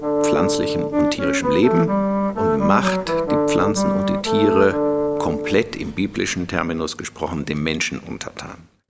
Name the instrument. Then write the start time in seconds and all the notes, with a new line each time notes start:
bassoon
0.00 D3
0.90 D4
1.17 C#4
1.41 B3
1.62 A3
1.86 G3
2.34 A3
2.58 G3
2.81 F#3
3.05 E3
3.25 D3
3.74 G3
4.23 A3
4.69 D3